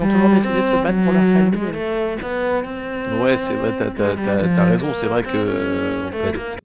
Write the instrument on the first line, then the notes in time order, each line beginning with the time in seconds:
cello
0.00 G3
0.44 C4
0.87 F#3
1.54 G#3
1.73 A3
2.22 B3
2.64 C4
3.96 G#3
4.16 G3
4.41 F3
4.79 A#3
5.25 C4
5.46 C#4
6.12 A3
6.35 A#3